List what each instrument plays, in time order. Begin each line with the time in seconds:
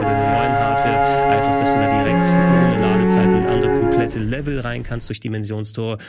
0.00 cello C#3 C#4, flute G#4 F5
2.05 cello F3, flute C#5
2.73 cello F#3, flute A4
3.07 flute F#4
3.42 cello C#3, flute G#4
3.77 flute F4